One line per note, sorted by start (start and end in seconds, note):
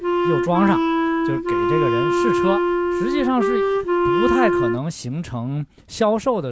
0.00 0.48 F4
0.51 1.42 E4
1.42 3.33 F4
3.37 3.84 G4
3.84 4.78 F4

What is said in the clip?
又装上，就是给这个人试车。实际上是不太可能形成销售的。